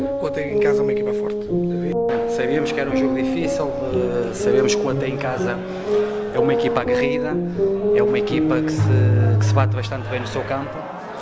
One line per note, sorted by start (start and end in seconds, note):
0.00 0.49 C#4
0.49 1.46 G#3
1.50 1.91 F3
1.91 2.89 A#3
2.90 3.39 C4
3.42 3.91 C#4
3.91 4.39 F#3
4.39 4.88 G#3
4.88 5.36 C#3
5.37 5.84 F#3
5.84 6.33 G#3
6.35 6.83 A#3
6.85 7.30 B3
7.30 7.54 F3
7.57 7.79 G3
7.79 8.28 G#3
8.29 8.76 D#3
8.76 9.74 G#2